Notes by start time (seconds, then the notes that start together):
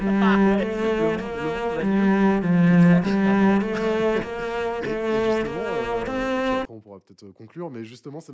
0.00 G3
0.58 A3
1.19 A#3
1.82 G3
2.42 F3
3.02 G3
3.61 A3
4.22 A#3
4.85 A3
5.45 A#3
6.06 C4